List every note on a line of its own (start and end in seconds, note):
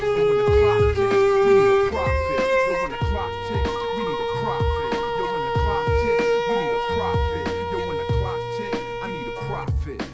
0.00 0.95 G#4
0.95 1.92 G4
1.92 2.89 C5
2.89 9.65 A#4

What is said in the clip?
And when the clock ticks, we need a profit. Yo, when the clock ticks, we need a profit. Yo, when the clock ticks, we need a profit. Yo, when the clock ticks, I need a profit.